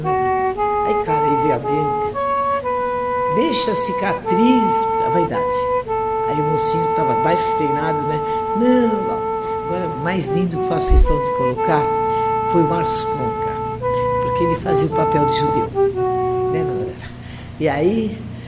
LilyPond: \new Staff \with { instrumentName = "saxophone" } { \time 4/4 \tempo 4 = 113 fis'4 gis'4 a'4 gis'4 | cis''4 b'2. | a'2 b'4 a'4~ | a'1~ |
a'2.~ a'16 g'8 fis'16~ | fis'8. b'4 a'2~ a'16~ | a'2 b'4. g'8 | a'4. g'8 fis'2 | }